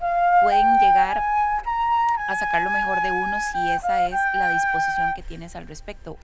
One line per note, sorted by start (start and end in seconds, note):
0.00 0.50 F5
0.50 1.05 G5
1.06 1.61 G#5
1.65 2.16 A#5
2.16 3.53 G#5
3.53 3.80 G5
3.82 4.10 F5
4.11 5.21 G5